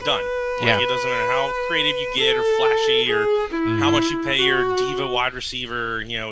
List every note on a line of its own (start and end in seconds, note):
0.00 2.17 B4
2.19 3.06 A4
3.07 3.50 G#4
3.51 4.37 E4
4.37 5.24 F#4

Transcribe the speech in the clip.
done. Like, Yeah. It doesn't matter how creative you get or flashy or how Mhm. much you pay your diva wide receiver. You know,